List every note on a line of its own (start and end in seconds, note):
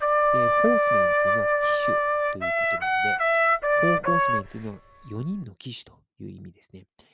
0.00 2.40 D5
2.40 2.80 E5
2.81 3.19 F#5
3.19 3.59 E5
3.62 4.02 D5
4.04 4.44 C#5